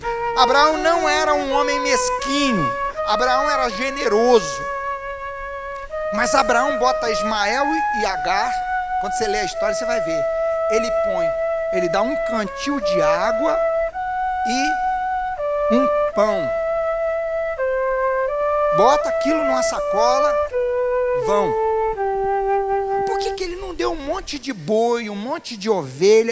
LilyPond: \new Staff \with { instrumentName = "flute" } { \time 4/4 \tempo 4 = 82 ais'4 fis'4 b'4 cis''4 | dis''4 cis''2. | dis''2 gis''4 fis''4~ | fis''4 e''2.~ |
e''4 cis''8 d''8 e''4 fis''4~ | fis''4 d''4 e''2 | c''4 d''4 e''4 d''4 | b'4 a'4 g'2 | }